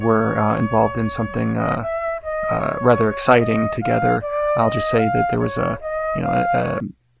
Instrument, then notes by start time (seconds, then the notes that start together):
flute
0.00 C#5
1.57 D#5
1.81 E5
2.22 D#5
2.59 C#5
3.37 D#5
3.81 F5
4.21 D5
4.59 D#5
4.97 F5
5.39 C#5
5.81 D#5
6.22 F5
6.62 C#5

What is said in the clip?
were uh, involved in something uh, uh, rather exciting together. I'll just say that there was a you know a,